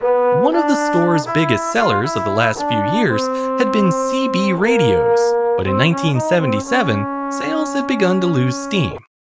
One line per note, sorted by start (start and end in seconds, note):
0.01 0.52 B3
0.52 1.26 D4
1.26 1.77 E4
1.80 2.03 F4
2.03 2.55 E4
2.57 3.07 D4
3.07 4.61 C4
4.63 5.64 A#3
5.64 5.89 C4
5.89 6.14 C#4
6.14 6.38 D#4
6.38 6.64 C4
6.64 8.95 C#4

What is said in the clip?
One of the store's biggest sellers of the last few years had been CB radios, but in 1977, sales had begun to lose steam.